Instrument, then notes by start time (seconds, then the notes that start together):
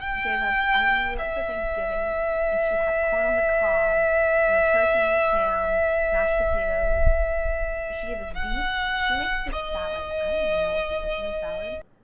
violin
0.00 G5
1.18 E5
8.33 F#5
9.52 D#5